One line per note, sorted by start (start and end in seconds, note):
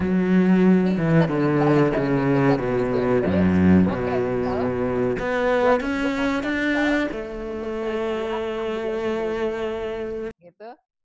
0.00 0.97 F#3
0.97 1.28 E3
1.28 1.92 D3
1.96 2.58 C#3
2.58 3.23 B2
3.26 3.87 F#2
3.87 5.16 B2
5.19 5.80 B3
5.80 6.43 C#4
6.43 7.07 D4
7.11 10.31 A3